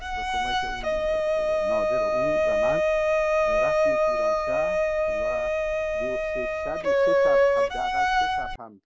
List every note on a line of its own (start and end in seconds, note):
0.00 0.83 F#5
0.83 6.83 D#5
6.84 7.69 C#5
7.69 8.55 F#5